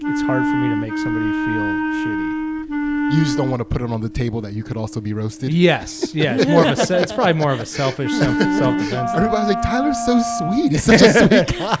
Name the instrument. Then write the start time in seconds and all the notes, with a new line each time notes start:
clarinet
0.00 D4
0.85 D#4
2.67 D4
3.55 D#4
8.01 D4
8.93 A#3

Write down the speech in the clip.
It's hard for me to make somebody feel shitty. You just don't want to put it on the table that you could also be roasted. Yes, yeah. It's more of a. It's probably more of a selfish self self defense. Everybody's like, Tyler's so sweet. He's such a sweet guy.